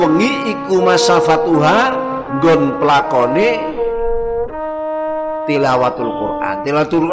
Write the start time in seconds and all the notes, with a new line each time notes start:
0.00 C#4
0.77 A#3
1.51 C4
2.25 C#4
3.00 D#4
3.74 A#3
4.48 D#4
5.95 D4